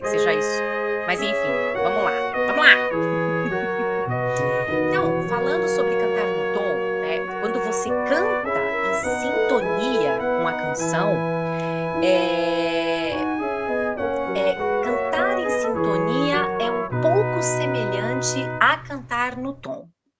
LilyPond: <<
  \new Staff \with { instrumentName = "trumpet" } { \time 4/4 \tempo 4 = 103 dis''2 e''4 fis''4 | dis''4 cis''2 dis''4~ | dis''8 cis''2.~ cis''8~ | cis''4. d''4 e''4 fis''8~ |
fis''8 gis''4 fis''4 gis''4.~ | gis''1 | fis''4. e''8 dis''4 cis''4~ | cis''4 b'2. | }
  \new Staff \with { instrumentName = "horn" } { \time 4/4 c''2 cis''2 | b'2 ais'4 b'4 | fis'1~ | fis'8 ais'4 b'4 gis'8 ais'8 b'8~ |
b'1~ | b'2. e''8 dis''8 | cis''8 ais'8 b'8 cis''4 b'4. | ais'4 fis'2. | }
  \new Staff \with { instrumentName = "trombone" } { \time 4/4 gis'2. fis'4~ | fis'4 gis'4 fis'2 | b4 ais2.~ | ais8 fis'2 e'4 dis'8~ |
dis'8 e'4. dis'8 e'4.~ | e'2~ e'8 fis'8 gis'4 | cis'4 fis'4. gis'16 a'16 gis'4 | fis'8 e'8 dis'2. | }
  \new Staff \with { instrumentName = "tuba" } { \time 4/4 gis2 cis'8 b8 ais4 | b4 e4 fis4 b,8 cis8 | dis8 e8 fis2.~ | fis4. b4 cis'4 b8 |
a8 gis8 a8 b4 e4.~ | e8 e'2 dis'8 cis'8 b8 | ais8 fis8 gis8 ais8 b4 e4 | fis4 b,2. | }
>>